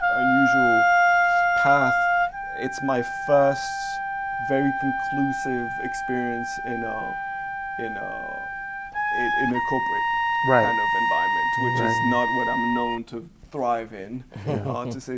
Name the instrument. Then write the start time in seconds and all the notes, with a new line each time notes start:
clarinet
0.00 F5
2.29 G5
8.93 G#5
9.53 A#5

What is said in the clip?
unusual path, it's my first very conclusive experience in a in a in a corporate Right. kind of environment, which is not what I'm known to thrive in, uh, to say